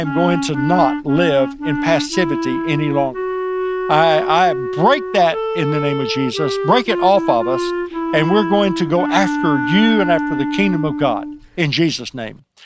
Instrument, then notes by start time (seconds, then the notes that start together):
clarinet
0.00 C#4
0.50 D4
1.02 C#4
1.58 D4
2.09 E4
3.11 F#4
5.29 A4
6.33 G4
6.85 F4
7.12 E4
7.37 F4
7.90 E4
8.92 D4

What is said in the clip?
am going to not live in passivity any longer. I, I break that in the name of Jesus, break it off of us, and we're going to go after you and after the kingdom of God in Jesus' name.